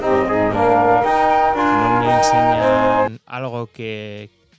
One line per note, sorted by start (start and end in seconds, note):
0.00 0.51 C4
0.00 0.26 D#4
0.00 0.26 G4
0.00 0.53 D#5
0.27 0.54 D#4
0.27 0.52 G#4
0.51 1.02 A#3
0.51 1.03 D4
0.51 2.58 A#4
0.51 1.03 F5
1.03 1.53 D#4
1.03 1.55 D#4
1.03 1.54 G5
1.53 2.04 D4
1.53 2.04 F4
1.53 2.05 G#5
2.04 3.06 D#4
2.04 2.57 D#4
2.04 2.56 G5
2.57 3.08 C4
2.57 3.08 C5
2.57 3.08 G#5